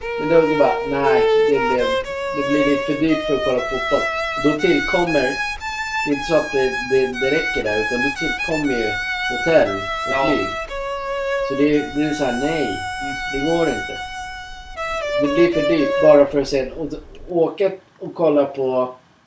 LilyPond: \new Staff \with { instrumentName = "violin" } { \time 4/4 \tempo 4 = 118 ais'2 a'4 ais'8 c''8 | cis''2 dis''4 e''4~ | e''4 fis''4 gis''4 a''4 | gis''2 fis''4 gis''4 |
fis''8 gis''16 a''16 fis''2 e''4~ | e''4 cis''2 fis''4~ | fis''1~ | fis''4 e''8 d''8 cis''8 d''8 cis''4 | }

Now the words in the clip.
Men då var det bara, nej, det blev, det blir lite för dyrt för att kolla på fotboll. Och då tillkommer, det är inte så att det, det, det räcker där, utan då tillkommer ju hotell och Ja. flyg. Så det, det är så här, nej, Mm. det går inte. Det blir för dyrt bara för att se, och, åka och kolla på